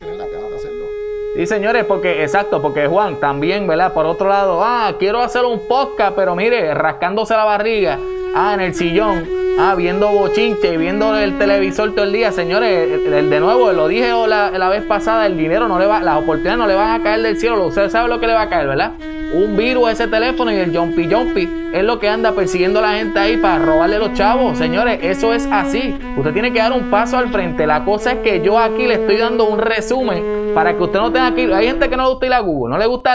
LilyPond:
\new Staff \with { instrumentName = "viola" } { \time 4/4 \tempo 4 = 60 gis'1~ | gis'2.~ gis'8. fis'16~ | fis'8. e'8 fis'8 gis'4 cis'4 fis'16~ | fis'2~ fis'8. e'4~ e'16~ |
e'2. dis'4 | e'2 fis'4 e'4 | b4 cis'4 b2 | a2 gis4 e4 | }